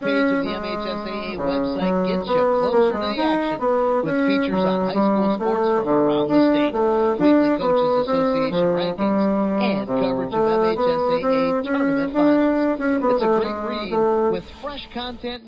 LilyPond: \new Staff \with { instrumentName = "bassoon" } { \time 4/4 \tempo 4 = 134 cis'4 gis2 cis4 | fis4 b4 ais8 gis8 dis'4 | b4 cis'4 fis4 g4 | a4 d4 d'4 a4 |
d'4 b4 c'4 f4 | g2 c4 a4 | b4 c'4 cis'4 d'4~ | d'8 cis'8 b8 a8 gis4 a4 | }